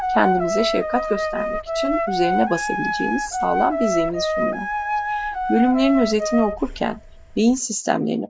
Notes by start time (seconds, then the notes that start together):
0.00 F#5
0.39 E5
0.80 D#5
1.65 E5
2.06 F#5
2.46 G#5
3.31 F#5
3.70 E5
4.13 D#5
4.52 G#5
5.33 F#5
5.73 E5
6.17 D#5